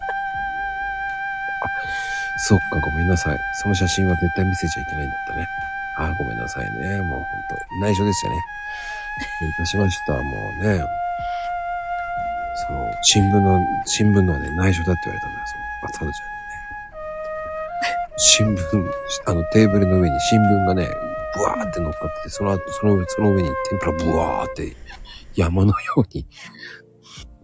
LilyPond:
\new Staff \with { instrumentName = "flute" } { \time 4/4 \tempo 4 = 78 g''1~ | g''1~ | g''2 ais''4 gis''4~ | gis''2 f''2~ |
f''4 g''4 gis''2~ | gis''2 dis''4 f''8 dis''8 | cis''4 dis''4 f''4 dis''4~ | dis''4 cis''4 c''2 | }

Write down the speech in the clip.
あ、そっか、ごめんなさい。その写真は絶対見せちゃいけないんだったね。あ、ごめんなさいね。もうほんと。内緒でしたね。失礼いたしました。もうね。そう、新聞の、新聞のはね、内緒だって言われたんだよ。そう。あ、サドちゃんにね。新聞、あのテーブルの上に新聞がね、ブワーって乗っかってて、その後、その、その上に天ぷらブワーって山のように、